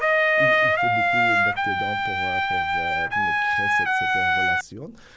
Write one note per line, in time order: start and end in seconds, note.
0.00 0.77 D#5
0.77 1.53 F5
1.56 3.10 G5
3.10 3.85 G#5
3.85 4.61 F#5